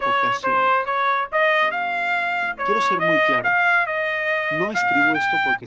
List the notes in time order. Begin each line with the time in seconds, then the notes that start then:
0.00 C#5
0.42 C5
0.85 C#5
1.32 D#5
1.71 F5
2.57 C#5
2.99 D#5
3.43 F5
3.86 D#5
4.74 F5
5.14 G5